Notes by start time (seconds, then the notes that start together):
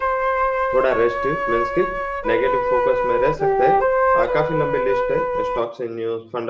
0.00 C5
0.89 C#5
2.23 B4
3.38 G4
3.80 C5
4.26 B4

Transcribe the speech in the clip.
थोड़ा रेस्टिव मीन्स की नेगेटिव फोकस में रह सकता है। आ, काफ़ी लंबी लिस्ट है stocks in news fund